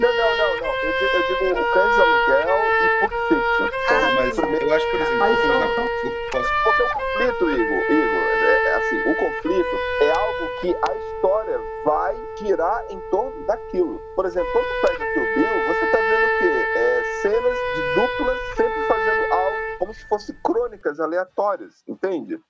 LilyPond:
\new Staff \with { instrumentName = "oboe" } { \time 4/4 \tempo 4 = 97 ais'4 c''4. ais'4. | a'4 ais'4 c''4 ais'4~ | ais'2~ ais'16 d''4 c''8 ais'16~ | ais'16 a'2. b'8.~ |
b'4~ b'16 a'2~ a'8.~ | a'2.~ a'16 b'8.~ | b'16 a'2.~ a'8. | b'2 a'2 | }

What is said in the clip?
Não, não, não, não. Eu, eu digo o Cães de Aluguel e Pulp Fiction. que Ah, Mas primeiros- eu acho, por exemplo, Aí começar- vou- posso- Porque o conflito, Igor, Igor, é, é assim, o conflito é algo que a história vai girar em torno daquilo. Por exemplo, quando tu pega Kill Bill, você tá vendo o quê? É, cenas de duplas sempre fazendo algo como se fosse crônicas aleatórias, entende?